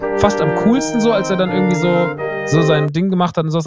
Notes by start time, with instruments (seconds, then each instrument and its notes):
0.00 tuba G3, trombone A#3, horn D4, trumpet G4
0.38 tuba F3
0.72 tuba D#3, horn D#4, trumpet G5
1.07 trombone C4
1.44 tuba D3, trombone D4, horn A#4, trumpet F5
1.80 trombone C4
2.16 tuba G3, trombone A#3, horn G4, trumpet D#5
2.51 tuba A3, trombone C4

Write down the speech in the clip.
fast am coolsten so, als er dann irgendwie so, so sein Ding gemacht hat und sowas.